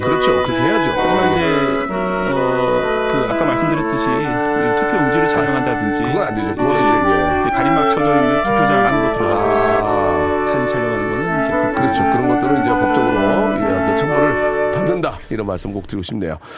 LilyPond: <<
  \new Staff \with { instrumentName = "flute" } { \time 4/4 \tempo 4 = 128 dis''4 gis''4 fis''4 e''4~ | e''4 dis''2 e''4 | cis''4 fis''2.~ | fis''2 a''4 g''4~ |
g''4 f''8 e''8 f''4 e''8 d''8 | e''4 d''2. | e''4 g''4 fis''2 | e''2 d''2 | }
  \new Staff \with { instrumentName = "oboe" } { \time 4/4 b'1 | ais'4 b'2. | a'1~ | a'2 d''2 |
e''4 d''2. | cis''4 a'2.~ | a'2. b'4~ | b'4 a'2. | }
  \new Staff \with { instrumentName = "clarinet" } { \time 4/4 fis'4 e'4 fis'4 gis'4 | fis'2. e'4~ | e'4 d'2.~ | d'4. e'8 fis'4 g'8 fis'8 |
e'8 a'4. ais'8 g'8 e'8 f'8 | g'4 fis'2. | cis'8 d'8 e'8 cis'8 d'2~ | d'4 cis'4 fis'2 | }
  \new Staff \with { instrumentName = "bassoon" } { \time 4/4 b4 e'4 dis'4 cis'4 | fis4 b4 a4 gis4 | a4 d2.~ | d2 d'2 |
cis'4 d'4 g4 a4~ | a4 d2. | a8 b8 cis'8 a8 d'8 cis'8 b8 a8 | g4 a4 d2 | }
>>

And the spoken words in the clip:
그렇죠. 그렇게 해야죠. 하지만 예. 이제 어 그 아까 말씀드렸듯이 이 투표 용지를 촬영한다든지 그건 안 되죠. 그거는 이제, 예. 가림막 쳐져 있는 기표장 안으로 들어가서 아. 이제 사진 촬영하는 거는 이제 불법. 그렇죠. 그런 것들은 이제 법적으로 네. 예, 어떤 처벌을 받는다 이런 말씀 꼭 드리고 싶네요.